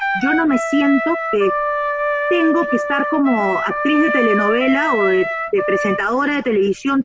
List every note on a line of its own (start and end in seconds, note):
0.00 0.21 G5
0.21 0.44 F#5
0.48 1.39 E5
1.39 3.24 D5
3.24 3.69 E5
3.69 4.59 D5
4.59 5.52 E5
5.57 6.03 D5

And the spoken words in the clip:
yo no me siento que tengo que estar como actriz de telenovela o de, presentadora de televisión